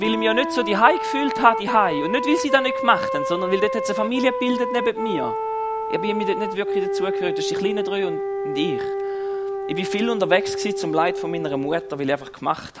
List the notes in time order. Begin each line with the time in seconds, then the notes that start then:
0.00 E4
0.81 A4
1.65 B4
2.47 C5
4.11 B4
4.92 A4
6.57 G4